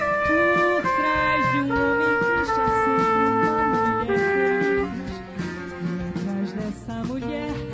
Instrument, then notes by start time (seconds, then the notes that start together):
trumpet
0.00 D5
0.84 C5
1.69 A#4
2.47 A4
4.08 G4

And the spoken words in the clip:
Por trás de um homem triste há sempre uma mulher feliz. E atrás dessa mulher,